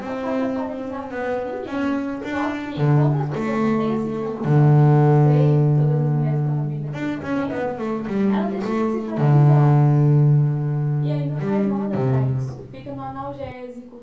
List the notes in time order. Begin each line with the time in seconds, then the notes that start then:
0.00 C4
1.11 B3
1.66 C#4
2.23 D4
2.77 D3
3.34 A3
4.44 D3
6.93 D4
7.22 C#4
7.51 B3
7.78 A3
8.07 G3
8.64 A3
9.17 D3
11.39 G3
11.94 C3